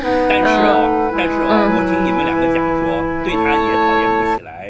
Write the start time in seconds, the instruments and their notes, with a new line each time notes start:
0.00 bassoon B3, clarinet D#4, oboe B4, flute F#5
0.56 bassoon A3
1.09 bassoon G#3, clarinet E4, flute G#5
1.66 bassoon F#3
2.20 bassoon E3
3.27 bassoon A3, oboe C#5, flute A5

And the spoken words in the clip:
但是哦，但是哦，嗯我听你们两个讲说，对他也讨厌不起来。